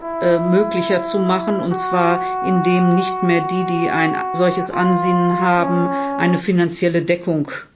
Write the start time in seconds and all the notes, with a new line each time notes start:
0.00 E4
1.70 F#4
4.71 F4
5.58 C#4